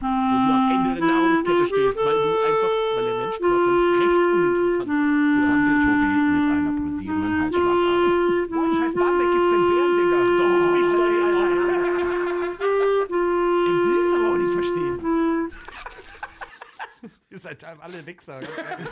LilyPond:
\new Staff \with { instrumentName = "clarinet" } { \time 4/4 \tempo 4 = 124 c'2 e'4 f'8 g'8 | a'2. f'4~ | f'2 d'2~ | d'2~ d'8 dis'4 f'8~ |
f'4. e'4 f'4.~ | f'1~ | f'2 g'4 f'4~ | f'2. e'4 | }